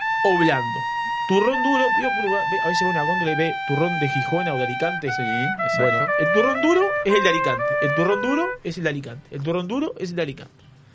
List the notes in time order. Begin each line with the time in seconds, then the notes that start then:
0.00 A5
0.50 A#5
1.52 A5
2.01 G5
2.26 A5
3.26 G5
5.06 F#5
5.58 E5
6.07 D5
6.54 E5
6.80 D5
7.09 C5
7.58 D5
8.08 B4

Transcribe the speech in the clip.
o blando? Turrón duro, a veces ve una góndola y ve turrón de Gijona o de Alicante. Sí, exacto. Bueno, el turrón duro es el de Alicante. El turrón duro es el de Alicante. El turrón duro es el de Alicante.